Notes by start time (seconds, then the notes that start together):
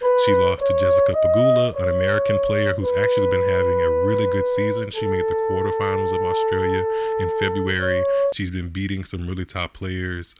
0.01 B4
0.58 C#5
1.13 D#5
1.72 C#5
2.81 B4
4.93 A4
7.79 C#5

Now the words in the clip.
She lost to Jessica Pegula, an American player who's actually been having a really good season. She made the quarterfinals of Australia in February. She's been beating some really top players.